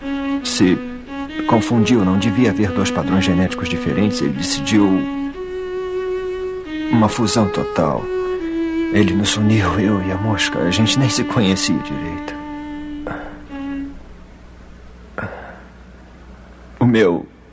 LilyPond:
\new Staff \with { instrumentName = "viola" } { \time 4/4 \tempo 4 = 138 cis'4 b4. cis'8 dis'4 | gis8 cis'4. b4 cis'4 | b2 cis'2~ | cis'16 fis'2. dis'8.~ |
dis'16 gis'2 fis'4 e'8.~ | e'4~ e'16 d'2~ d'8.~ | d'1~ | d'2. cis'4 | }